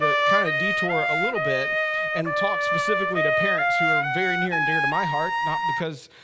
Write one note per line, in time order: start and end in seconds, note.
0.00 0.44 D5
0.44 0.88 D#5
0.88 1.33 F5
1.34 2.23 D#5
2.25 3.14 D5
3.14 3.57 D#5
3.57 4.02 F5
4.02 4.47 F#5
4.50 4.92 G#5
4.92 5.82 A#5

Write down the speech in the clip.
to kind of detour a little bit and talk specifically to parents who are very near and dear to my heart, not because